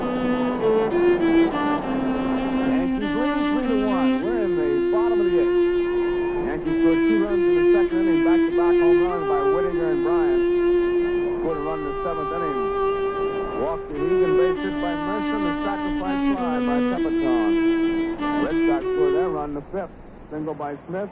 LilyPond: \new Staff \with { instrumentName = "viola" } { \time 4/4 \tempo 4 = 99 b4 a8 f'8 e'8 d'8 c'4~ | c'4 d'4 c'4 f'4~ | f'2. e'4 | f'4 e'4 f'4 g'4 |
f'2. g'4~ | g'2. fis'4 | d'2~ d'8 cis'8 b4 | e'2 d'8 e'8 fis'4 | }